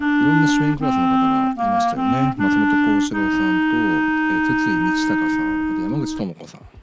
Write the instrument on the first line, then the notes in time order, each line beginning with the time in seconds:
clarinet
0.00 D4
0.79 C4
1.55 A#3
1.94 C4
2.36 D4
3.10 D#4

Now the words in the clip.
いろんな主演クラスの方がいましたよね。松本幸四郎さんと、えー、筒井道隆さんあと山口智子さん。